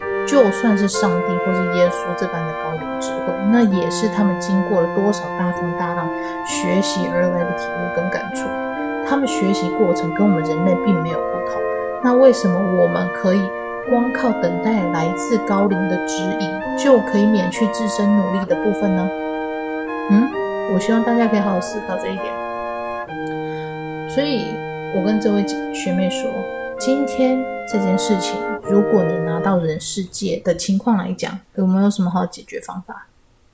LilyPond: <<
  \new Staff \with { instrumentName = "trumpet" } { \time 4/4 \tempo 4 = 65 d''4 f''4 g''2 | a''1 | g''2 f''2 | dis''4 d''2 dis''8 f''8~ |
f''4 g''4 a''4 ais''4 | g''4. gis''8 ais''4 gis''4~ | gis''4 g''2.~ | g''4 f''2 dis''4 | }
  \new Staff \with { instrumentName = "horn" } { \time 4/4 ais'4 c''4 d''4 c''4~ | c''2. d''4~ | d''4 c''8 ais'8 a'4 ais'4 | c''4 ais'2~ ais'8 a'8 |
ais'2 c''4 d''4 | ais'2 dis''2 | d''4 ais'2. | c''2 ais'8 gis'8 g'4 | }
  \new Staff \with { instrumentName = "trombone" } { \time 4/4 g'4 f'2 e'4 | f'1~ | f'4 e'4 f'2~ | f'2. dis'4 |
f'4 dis'2 f'4 | dis'4. f'8 g'4 f'8 dis'8 | f'4 dis'2.~ | dis'2 d'4 ais4 | }
  \new Staff \with { instrumentName = "tuba" } { \time 4/4 g4 a4 ais4 c'4 | f2 f'8 e'8 d'8 c'8 | ais4 c'8 d'8 dis'4 d'8 c'8 | ais8 a8 ais2 c'4 |
d'4 dis'4 c'4 ais4 | dis'2 g8 gis8 ais4~ | ais4 dis2 dis'8 d'8 | c'8 ais8 gis4 ais4 dis4 | }
>>